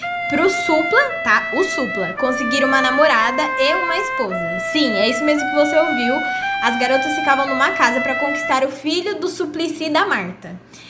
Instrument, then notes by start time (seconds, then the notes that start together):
trumpet
0.01 F5
1.09 E5
2.16 D5
3.19 C5
4.30 E5
5.37 F#5
6.42 G5
7.47 E5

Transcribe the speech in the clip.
pro Supla, tá? O Supla, conseguir uma namorada e uma esposa. Sim, é isso mesmo que você ouviu. As garotas ficavam numa casa para conquistar o filho do Suplicy da Marta